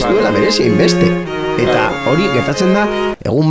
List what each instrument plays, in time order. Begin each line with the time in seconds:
0.00 cello G#3, viola D#4, violin G#4 C5
0.62 cello F3, viola F4, violin C#5
1.24 cello D#3, viola F#4, violin A#4 D#5
1.57 violin C5
1.87 cello C#3, viola G#4, violin C#5 F5
2.52 cello G#3, violin C5 D#5
2.82 viola F#4, violin A#4